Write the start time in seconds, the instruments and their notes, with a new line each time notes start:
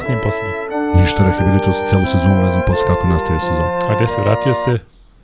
0.00 tuba C#4, trombone E4, horn A4, trumpet E5
0.70 trombone D4, tuba D4, trumpet F#5
1.36 tuba G3, horn A#4, trumpet G5
2.02 tuba C4, trombone E4, horn C5
2.34 tuba A#3
2.71 tuba A3, trombone F4, trumpet A5
3.04 tuba G3, horn A#4
3.39 tuba F3, horn C5
4.04 tuba A#3, horn D5, trumpet A#5